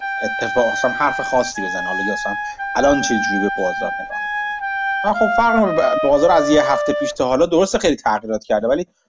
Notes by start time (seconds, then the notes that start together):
0.00 G5
1.53 G#5
2.57 G5
4.09 G#5
4.59 G5
5.12 F5
5.62 D#5
6.11 D5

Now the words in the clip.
اتفاق مثلا حرف خاصی بزنن. حالا یا مثلا الان چه جوری به بازار نگاه خب فرق بازار از یه هفته پیش تا حالا درست خیلی تغییرات کرده ولی